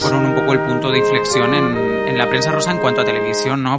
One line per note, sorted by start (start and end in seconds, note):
0.00 0.85 D#3
0.00 1.27 D#4
0.00 0.86 G4
0.00 0.84 A#4
0.87 1.30 G#3
0.87 1.72 G#4
0.87 1.32 C5
1.27 1.51 G3
1.27 1.71 F4
1.27 1.73 D5
1.51 1.72 F3
1.72 2.70 G3
1.72 3.55 D#4
1.72 2.69 A#4
1.72 2.65 D#5
2.65 3.51 C5
2.71 3.55 G#3
2.71 3.55 G#4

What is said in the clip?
Fueron un poco el punto de inflexión en, en la prensa rosa en cuanto a televisión, ¿no?